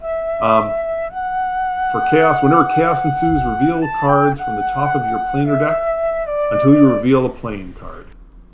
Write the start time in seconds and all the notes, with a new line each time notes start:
0.00 E5
1.09 F#5
3.81 A5
4.07 G5
4.37 F#5
5.45 E5
6.26 D5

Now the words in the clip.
Um, for chaos, whenever chaos ensues, reveal cards from the top of your planar deck until you reveal a plane card.